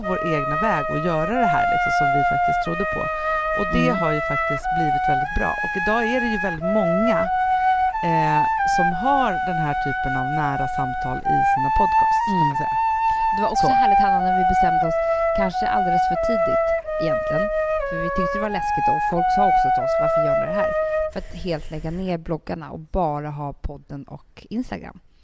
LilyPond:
\new Staff \with { instrumentName = "flute" } { \time 4/4 \tempo 4 = 91 dis''2 f''2 | dis''2 e''4 fis''4 | gis''2 e''4 fis''4 | a''4 g''8 fis''2~ fis''8~ |
fis''4 g''8 a''4 ais''8 a''4~ | a''8 g''4 fis''4 e''4 fis''8~ | fis''8 e''4 dis''4. cis''4 | gis''4 fis''4 e''4 dis''4 | }